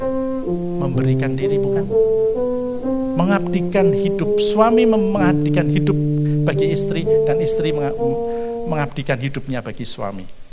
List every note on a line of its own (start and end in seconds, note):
0.00 0.46 C4
0.46 0.92 F3
0.94 1.39 C3
1.39 1.86 G3
1.89 2.34 A3
2.34 2.81 B3
2.82 3.26 C4
3.26 3.73 F3
3.77 4.22 G3
4.22 4.68 G#3
4.68 5.15 A3
5.16 6.54 D3
6.54 7.01 G3
7.04 7.97 A3
7.97 8.90 A#3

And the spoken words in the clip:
Memberikan diri bukan? Mengabdikan hidup, suami mengabdikan hidup bagi istri dan istri mengabdikan hidupnya bagi suami.